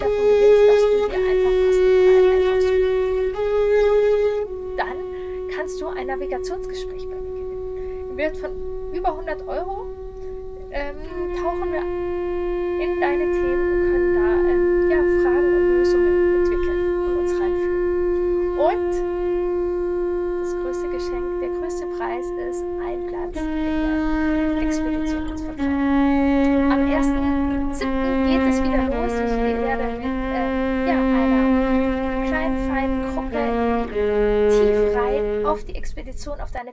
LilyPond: \new Staff \with { instrumentName = "viola" } { \time 4/4 \tempo 4 = 54 gis'4 fis'2 gis'4 | fis'1~ | fis'2 f'2~ | f'1~ |
f'1~ | f'4 dis'2 cis'4~ | cis'4 c'4 ais4 c'4~ | c'2 ais8 gis4. | }